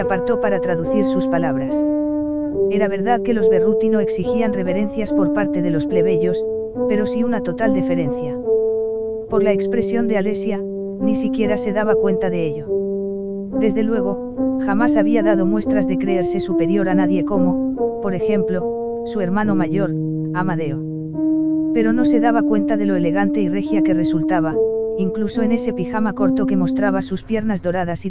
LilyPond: \new Staff \with { instrumentName = "tuba" } { \time 4/4 \tempo 4 = 71 b4 c'4 d'4 g4 | a4 b8 cis'8 d'4 a4 | b4 c'8 b8 a4 g4~ | g4 c'8 b8 a4 g4 |
c'8 b8 c'8 d'8 e'8 c'8 f'8 e'8 | d'8 c'8 ais8 a8 ais4 dis4~ | dis4 dis'4 d'2 | dis'4 a4 b4 c'4 | }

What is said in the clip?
apartó para traducir sus palabras. Era verdad que los Berruti no exigían reverencias por parte de los plebeyos, pero sí una total deferencia. Por la expresión de Alesia, ni siquiera se daba cuenta de ello. Desde luego, jamás había dado muestras de creerse superior a nadie como, por ejemplo, su hermano mayor, Amadeo. Pero no se daba cuenta de lo elegante y regia que resultaba, incluso en ese pijama corto que mostraba sus piernas doradas y